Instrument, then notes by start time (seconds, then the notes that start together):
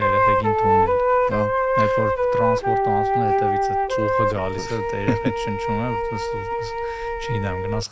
flute
0.00 C5
0.43 A4
0.86 B4
1.30 C5
2.16 B4
2.62 G4
3.89 C5
4.36 A#4